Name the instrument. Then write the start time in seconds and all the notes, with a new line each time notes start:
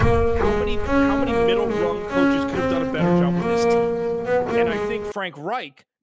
double bass
0.00 A#3
0.43 G#3
0.86 C#4
1.26 A#3
1.69 G#3
2.10 C#4
2.55 C4
2.99 F3
3.40 A#3
4.25 B3
4.50 A#3
4.69 G#3